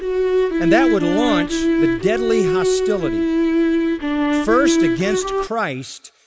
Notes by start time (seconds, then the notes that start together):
0.00 F#4
0.50 E4
0.99 D4
1.49 E4
2.00 F#4
2.99 E4
4.01 D4
4.47 E4
5.01 F#4
5.22 G4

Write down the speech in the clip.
And that would launch the deadly hostility. First against Christ